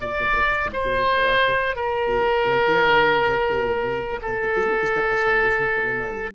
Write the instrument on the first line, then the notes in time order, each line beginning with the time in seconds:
oboe
0.00 D5
0.73 C5
1.75 A#4
4.21 A4